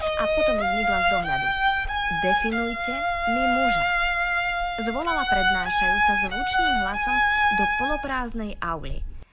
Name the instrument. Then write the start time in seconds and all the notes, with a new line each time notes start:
violin
0.00 D#5
0.61 F5
1.23 G5
1.88 G#5
2.51 F5
5.05 F#5
5.65 G#5
6.31 F#5
6.92 G#5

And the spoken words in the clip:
a potom mi zmizla z dohľadu. Definujte mi muža. Zvolala prednášajúca zvučným hlasom do poloprázdnej auly–